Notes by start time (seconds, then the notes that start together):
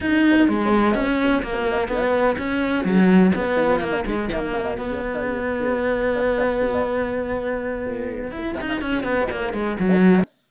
0.00 D#4
0.48 G#3
0.94 C#4
1.43 A#3
1.88 B3
2.38 C#4
2.84 F#3
3.35 B3
3.80 A#3
4.05 G#3
4.32 A#3
4.77 B3
8.31 E4
8.60 D#4
8.81 C#4
9.03 B3
9.30 A#3
9.53 G#3
9.79 F#3